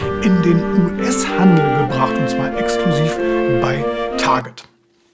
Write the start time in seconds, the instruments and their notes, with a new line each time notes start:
0.00 double bass G3, viola A#3, flute D4, clarinet G4
0.97 viola C4, clarinet A4
1.25 viola D4, flute G4, clarinet A#4
1.87 double bass A3, viola C4, flute F4, clarinet C5
2.51 viola A#3, double bass A#3, clarinet D5
3.16 viola F3, double bass A3, clarinet C5
3.78 viola A#3, double bass A#3, clarinet D5
4.10 viola C4, clarinet D#5